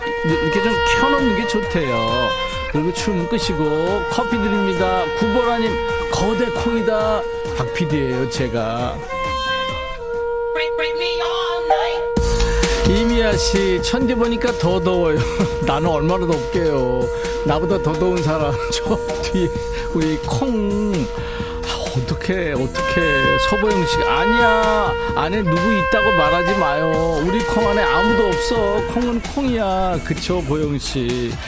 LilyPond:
\new Staff \with { instrumentName = "oboe" } { \time 4/4 \tempo 4 = 66 ais'2 c''4 ais'4~ | ais'1~ | ais'2 c''4 ais'4~ | ais'1~ |
ais'1~ | ais'1~ | ais'4 c''4 ais'2 | c''2 ais'2 | }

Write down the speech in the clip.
이렇게 좀 켜놓는 게 좋대요. 그리고 춤은 끄시고 커피 드립니다. 구보라님, 거대 콩이다. 박 PD예요, 제가. 이미아 씨, 천디 보니까 더 더워요. 나는 얼마나 덥게요. 나보다 더 더운 사람, 저 뒤에, 우리 콩. 아, 어떻게, 어떻게. 서보영 씨, 아니야. 안에 누구 있다고 말하지 마요. 우리 콩 안에 아무도 없어. 콩은 콩이야. 그쵸, 보영 씨.